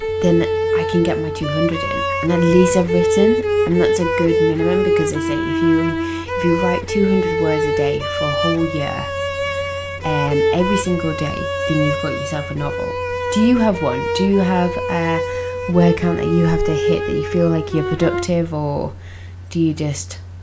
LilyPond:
\new Staff \with { instrumentName = "violin" } { \time 4/4 \tempo 4 = 105 a'2~ a'8 d''8 cis''4 | b'4 a'4 gis'8 a'8 b'8 a'8 | gis'4 e'2 b'4 | a'2 d''4 cis''4~ |
cis''4. b'8 a'8 b'8 cis''4~ | cis''2 b'2 | ais'4 b'2~ b'8 a'8 | gis'2. fis'8 f'8 | }